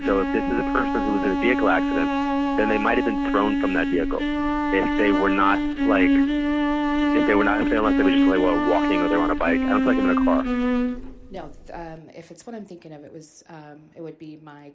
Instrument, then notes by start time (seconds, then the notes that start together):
viola
0.00 C#4
4.19 D4
5.77 C#4
6.27 D4
7.82 C#4
8.34 D4
9.43 C4
10.44 B3